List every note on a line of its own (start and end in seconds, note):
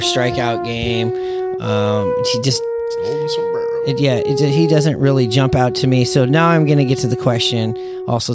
0.00 0.80 F4
0.82 1.63 F#4
1.63 2.45 B4
2.49 4.07 A#4
4.07 4.89 G#4
4.92 8.21 F#4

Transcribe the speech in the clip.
strikeout game. Um, he just Golden sombrero. it, yeah, it, he doesn't really jump out to me. So now I'm going to get to the question also